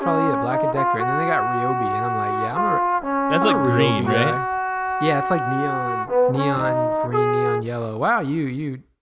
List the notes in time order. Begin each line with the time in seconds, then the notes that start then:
0.00 C#4
0.49 D#4
0.76 F4
0.99 F#4
2.55 F4
3.02 C#4
4.06 F#4
6.08 B3
6.36 C#4
6.58 D#4
7.12 G#4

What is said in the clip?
probably it. Black and Decker, and then they got Ryobi, and I'm like, yeah, I'm a That's I'm like a green, Ryobi right? guy. Yeah, it's like neon, neon green, neon yellow. Wow, you you